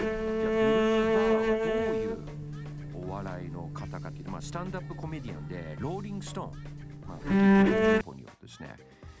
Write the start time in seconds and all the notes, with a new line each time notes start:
0.00 A3
2.13 D3
7.30 G3
7.69 A3